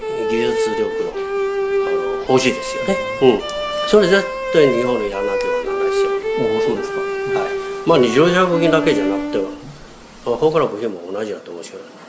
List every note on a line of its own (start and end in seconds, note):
0.00 1.12 A4
1.12 2.25 G4
2.25 3.39 C5
3.40 3.96 D5
3.97 5.10 C5
5.13 5.64 B4
5.64 6.21 G4
6.22 6.76 A4
6.76 7.89 G4
7.94 8.50 F#4
8.50 9.64 D4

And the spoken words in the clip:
う技術力のあの方針ですよね、う。ん、それ絶対日本でやらなければならないですよ。おそうですか、はい。まあ自動車部品だけじゃなくて他の部品も同じだと思うんですけど